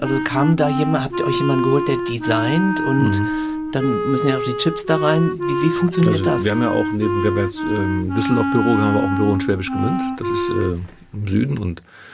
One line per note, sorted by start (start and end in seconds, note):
0.00 0.27 D#4
0.29 0.55 D4
0.55 1.08 C4
1.10 2.17 F4
2.17 3.76 D#4
3.76 4.83 G#4
4.83 5.36 F#4
5.36 5.89 F4
5.89 6.16 F#4
6.18 6.44 F4
6.44 6.97 D#4
6.97 7.51 F4
7.52 8.05 D#4
8.05 9.64 C#4
9.64 10.18 C4
10.19 10.72 F4